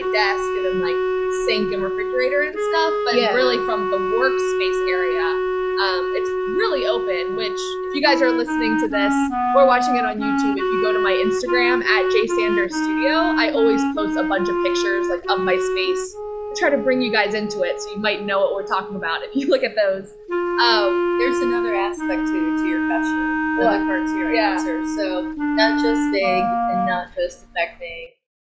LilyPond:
\new Staff \with { instrumentName = "clarinet" } { \time 4/4 \tempo 4 = 71 fis'2. gis'4 | fis'1~ | fis'4. e'8 dis'8 cis'8 b4 | cis'8 fis'4 f'8 fis'8 f'8 dis'4 |
cis'8 dis'8 f'4 fis'4 gis'4~ | gis'1 | f'2 dis'2~ | dis'2 d'4 ais4 | }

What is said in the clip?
desk and then like sink and refrigerator and stuff but Yeah. really from the workspace area um, it's really open, which if you guys are listening to this or watching it on YouTube, if you go to my Instagram at J Sanders Studio, I always post a bunch of pictures like of my space to try to bring you guys into it so you might know what we're talking about if you look at those. Um, There's another aspect to to your question. Another What? part to your Yeah. answer. So not just big and not just affecting